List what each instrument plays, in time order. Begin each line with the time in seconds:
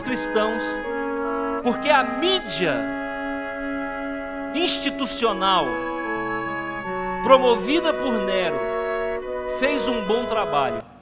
0.00 bassoon G#3, clarinet D#4, oboe G#4, flute B4
0.82 bassoon A#3, clarinet C#4, flute C#5
1.22 oboe E4
1.61 bassoon G#3, clarinet C4, oboe G#4, flute D#5
2.42 bassoon C#4, clarinet C#4, flute E5
5.21 clarinet E4, oboe C#5, flute G#5
5.62 bassoon B3
6.02 bassoon A3
6.45 bassoon G#3
6.82 bassoon F#3, clarinet F#4, flute A5
7.61 bassoon B3, oboe B4, flute D#5
8.39 bassoon A#3, oboe C#5, flute E5
9.21 bassoon B3, oboe B4, flute D#5
9.61 bassoon A#3
10.03 bassoon G#3, clarinet G#4, flute E5